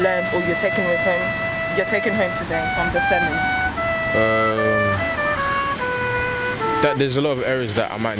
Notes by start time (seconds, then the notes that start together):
0.00 E5
2.52 F#5
2.94 G5
3.30 F#5
3.75 E5
4.56 D5
4.97 E5
5.16 D5
5.36 C#5
5.78 B4
6.60 A4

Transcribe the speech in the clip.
learned or you're taking with him you're taking home today from the sermon. Um, that there's a lot of areas that I might